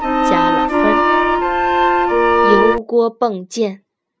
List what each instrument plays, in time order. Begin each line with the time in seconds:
0.00 bassoon C4, clarinet D#4, oboe D#5, flute A5
0.68 bassoon D4, clarinet F4, oboe D5, flute A#5
1.04 bassoon D#4
1.41 bassoon F4, oboe C5, flute A5
2.07 bassoon A#3, oboe D5, flute A#5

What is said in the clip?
加了分。油锅迸溅。